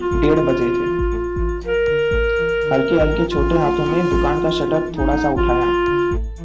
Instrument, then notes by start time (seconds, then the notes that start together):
clarinet
0.00 F4
1.64 A#4
3.29 F4
4.93 D#4
5.34 F4